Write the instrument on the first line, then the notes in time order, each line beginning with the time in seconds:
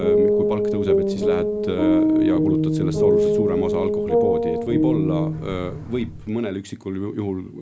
tuba
0.00 G#3
0.86 G3
1.20 G#3
1.77 D#4
2.34 D#3
2.94 G#3
4.09 A#3
4.70 D#3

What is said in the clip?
kui palk tõuseb, et siis lähed äh, ja kulutad sellest oluliselt suurema osa alkoholipoodi, et võib-olla äh, võib mõnel üksikul juhul